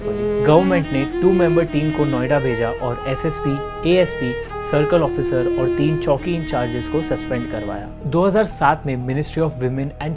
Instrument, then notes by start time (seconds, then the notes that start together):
viola
0.00 G#3
0.54 C#4
0.83 D#4
1.11 F4
1.67 D#4
2.24 A#4
2.80 G#4
3.90 A#4
4.49 G#4
5.02 F4
6.19 D#4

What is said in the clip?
पड़ी। गवर्नमेंट ने टू मेंबर टीम को नोएडा भेजा और एसएसपी एएसपी सर्कल ऑफिसर और तीन चौकी इंचार्जेस को सस्पेंड करवाया। 2007 में ministry of women and